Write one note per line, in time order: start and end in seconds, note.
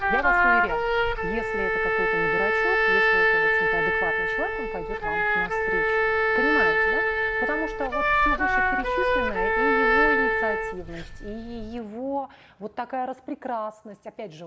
0.00 0.22 G4
0.22 0.67 F4
0.67 1.15 A#4
1.17 5.01 A4
5.01 5.49 G#4
5.49 7.89 A4
7.91 8.38 D5
8.38 8.83 F#4
8.83 9.31 B4
9.33 10.77 A4